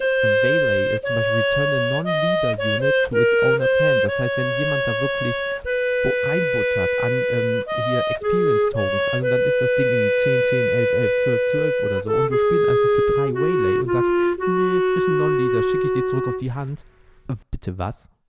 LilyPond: \new Staff \with { instrumentName = "clarinet" } { \time 4/4 \tempo 4 = 117 c''2 cis''2 | dis''4 cis''8 c''8 ais'4 c''4 | cis''2. b'4~ | b'2. dis''4 |
gis'4 cis''4 b'2~ | b'2.~ b'8 a'8 | gis'2 fis'4 f'4 | fis'1 | }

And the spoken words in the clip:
Valet ist zum Beispiel return a non-leader unit to its owner's hand. Das heißt, wenn jemand da wirklich reinbuttert an ähm, hier Experience Tokens, also dann ist das Ding irgendwie 10, 10, 11, 11, 12, 12 oder so und du spielst einfach für drei Waylay und sagst, nö, ist ein Non-Leader, schicke ich dir zurück auf die Hand. Äh, bitte was?